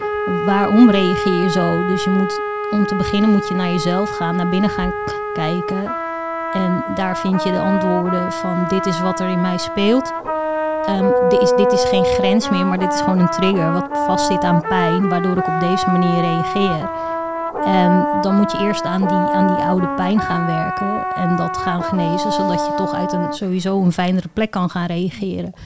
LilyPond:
\new Staff \with { instrumentName = "trombone" } { \time 4/4 \tempo 4 = 82 gis'1~ | gis'1 | e'2 dis'4 e'4~ | e'2 dis'4 b4~ |
b4 cis'8 d'8 e'8 cis'8 d'4 | a'8 g'8 fis'2 e'4 | d'4 e'4 d'4 cis'8 fis'8~ | fis'4.~ fis'16 e'16 d'2 | }